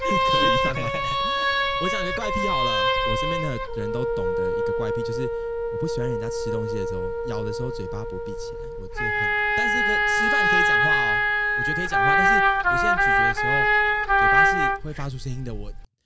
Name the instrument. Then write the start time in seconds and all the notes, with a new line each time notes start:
oboe
0.00 C5
0.74 C#5
2.21 C5
3.67 A#4
8.96 G#4
11.91 G4
12.64 F4
12.96 G4
13.35 G#4
14.07 G4